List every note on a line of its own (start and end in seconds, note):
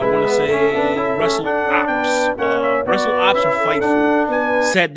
0.00 0.47 G#3
0.00 0.24 E4
0.00 0.46 B4
0.00 1.43 E5
0.24 0.48 B3
0.47 0.71 A3
0.47 0.74 C#4
0.47 1.90 A4
0.73 0.95 B3
0.73 0.96 D4
0.95 1.19 C#4
0.95 1.19 E4
1.19 1.43 A3
1.19 1.43 C#4
1.43 1.65 D4
1.43 2.37 D4
1.43 1.87 F#5
1.65 1.87 C#4
1.87 2.35 B3
1.87 2.37 B4
1.87 2.34 G5
2.37 2.85 A#3
2.37 2.85 C#4
2.37 2.86 C#5
2.37 2.61 F#5
2.62 2.86 E5
2.85 3.33 B3
2.85 3.33 F#4
2.85 3.57 B4
2.85 3.34 D5
3.33 3.81 C#4
3.33 3.80 E4
3.33 3.80 E5
3.57 4.29 A4
3.80 4.74 D4
3.80 4.27 D4
3.80 4.28 F#5
4.27 4.74 B3
4.27 4.74 B4
4.27 4.74 G#5